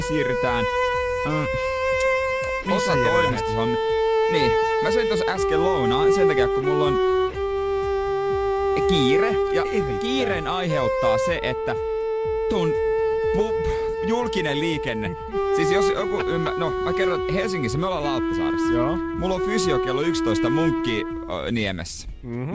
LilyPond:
\new Staff \with { instrumentName = "violin" } { \time 4/4 \tempo 4 = 90 b'2 c''2 | b'4 a'2. | g'2 fis'4 g'4~ | g'1 |
c''4 a'2.~ | a'2. g'4 | fis'2. e'4~ | e'4 fis'4 e'2 | }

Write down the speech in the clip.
siirrytään äh, Missä osa toimistossa. Niin, mä söin tuossa äsken lounaa sen takia, kun mulla on kiire. Ja Erittäin. kiireen aiheuttaa se, että tuon pu- julkinen liikenne. siis jos joku ymmär... No, mä kerron, että Helsingissä me ollaan Lauttasaaressa. Joo. Mulla on fysio kello 11 Munkkiniemessä. Mm-hmm.